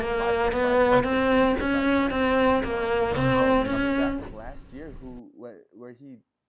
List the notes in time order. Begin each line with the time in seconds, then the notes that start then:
0.00 A#3
0.52 B3
1.03 C4
1.60 C#4
2.10 C4
2.63 A#3
3.15 C4
3.66 C#4